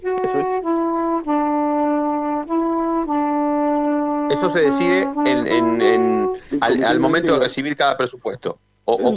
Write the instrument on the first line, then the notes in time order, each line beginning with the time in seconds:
saxophone
0.00 F#4
0.60 E4
1.23 D4
2.45 E4
3.05 D4
4.59 C#4
5.13 D4
5.47 E4
5.77 F#4